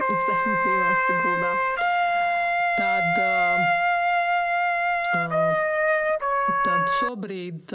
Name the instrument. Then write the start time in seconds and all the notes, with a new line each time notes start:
trumpet
0.00 C5
1.76 F5
5.30 D#5
6.20 C#5